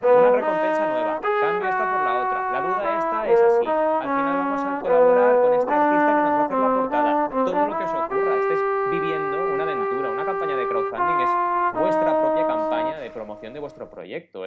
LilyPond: \new Staff \with { instrumentName = "trombone" } { \time 4/4 \tempo 4 = 148 b4 dis'2 gis'4 | fis'2. e'4 | ais4 dis'4 cis'2 | b2 d'2 |
c'4 d'4 c'8 d'8 e'4 | g'1~ | g'2. f'4~ | f'4 dis'2. | }